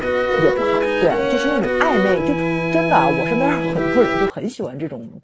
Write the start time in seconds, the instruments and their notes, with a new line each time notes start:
0.00 tuba B3, cello F#4, horn B4, oboe D#5
0.30 tuba A#3
0.55 tuba G#3, cello E4, oboe E5
0.80 cello D#4, oboe G#5
1.09 tuba A#3, cello C#4, horn C#5, oboe F#5
1.61 tuba B3, cello F#4, horn B4, oboe D#5
2.15 tuba E3, cello E4, oboe G#5
3.76 tuba E4, cello G4, oboe E5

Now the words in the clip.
也不好。对，就是那种暧昧就。真的，我身边很多人就很喜欢这种